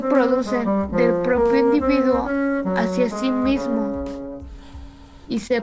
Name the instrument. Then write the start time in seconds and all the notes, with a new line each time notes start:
bassoon
0.00 C4
0.45 G#3
0.64 G3
0.91 F3
1.35 A#3
1.79 C4
2.24 C#4
2.64 F#3
3.09 G#3
3.54 C#3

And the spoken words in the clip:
producen del propio individuo hacia sí mismo y se